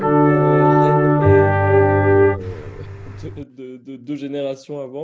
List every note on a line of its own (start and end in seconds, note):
0.00 1.22 D3
0.00 2.40 D4
0.00 1.20 F#4
0.00 1.21 A4
1.21 2.43 G2
1.21 2.41 G4